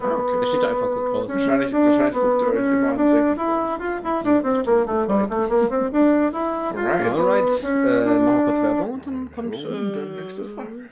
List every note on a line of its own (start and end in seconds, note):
0.00 1.25 B3
1.27 1.70 C#4
1.72 2.12 D4
2.12 2.52 B3
2.52 2.95 C#4
2.96 3.36 D4
3.36 3.79 E4
3.79 4.00 F4
4.04 4.24 E4
4.24 4.43 D4
4.43 4.64 C4
4.65 4.86 A#3
4.86 5.07 A3
5.07 5.28 G3
5.29 5.48 A3
5.48 5.69 A#3
5.69 5.90 C4
5.92 6.32 D4
6.32 6.74 E4
6.75 7.15 F4
7.15 7.58 B3
7.62 8.03 C#4
8.03 8.87 D4